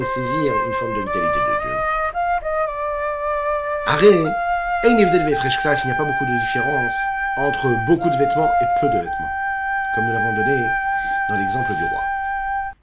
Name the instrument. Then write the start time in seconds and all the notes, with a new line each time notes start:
flute
0.00 C5
1.06 D5
1.58 D#5
2.13 F5
2.41 D#5
2.67 D5
4.24 F5
5.30 G5
7.97 F5
9.04 G5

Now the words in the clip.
et saisir une forme de vitalité de Dieu. Arrêt, il n'y a pas beaucoup de différence entre beaucoup de vêtements et peu de vêtements comme nous l'avons donné dans l'exemple du roi.